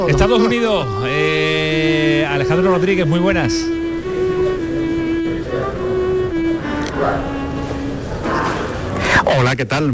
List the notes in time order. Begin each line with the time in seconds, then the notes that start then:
0.00 F#4
0.54 G4
1.70 E4
2.26 F#4
2.90 E4
4.03 F#4
4.58 E4
5.47 F#4
5.60 G4
5.75 F#4
6.31 E4
6.62 D4
6.91 C#4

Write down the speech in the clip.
no? Estados Unidos, eh, Alejandro Rodríguez, muy buenas. Hola, ¿qué tal?